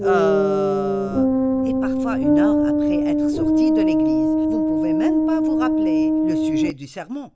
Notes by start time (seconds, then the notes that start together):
0.00 G3
1.14 C4
2.22 D4
3.36 D#4